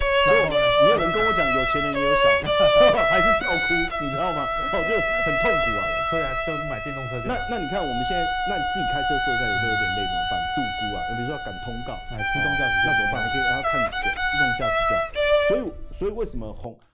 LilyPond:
\new Staff \with { instrumentName = "violin" } { \time 4/4 \tempo 4 = 123 cis''4 d''4 e''2 | cis''4 d''4 e''4 fis''4 | e''1~ | e''2. fis''4~ |
fis''1~ | fis''1~ | fis''4 g''2 fis''4 | e''8 fis''16 g''16 fis''4 e''4 d''4 | }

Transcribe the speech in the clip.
然后呢？没有人跟我讲，有钱人也有小孩，还是照哭，你知道吗？哦，就很痛苦啊。所以啊，就是买电动车就。那那你看我们现在，那你自己开车说实在有时候有点累怎么办？度孤啊，比如说要赶通告，哎，自动驾驶就那怎么办？还可以要看自自动驾驶就好。所以所以为什么红？